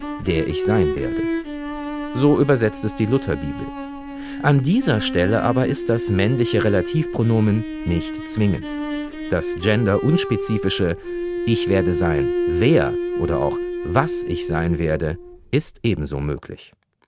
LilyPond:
\new Staff \with { instrumentName = "viola" } { \time 4/4 \tempo 4 = 125 d'8 e'8 fis'4 e'4 d'4~ | d'4 cis'2.~ | cis'2 c'2 | f'2. dis'4~ |
dis'2 d'4 dis'8 f'8 | g'2. f'4~ | f'1~ | f'1 | }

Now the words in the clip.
der ich sein werde. So übersetzt es die Lutherbibel. An dieser Stelle aber ist das männliche Relativpronomen nicht zwingend. Das genderunspezifische Ich werde sein, wer oder auch was ich sein werde, ist ebenso möglich.